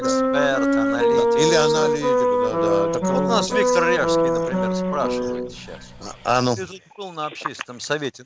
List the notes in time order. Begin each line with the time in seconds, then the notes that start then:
0.00 C4
0.51 C#4
0.98 A#3
2.00 B3
2.51 E3
3.00 F#3
3.48 B3
4.01 E3
4.50 F#3
4.97 B2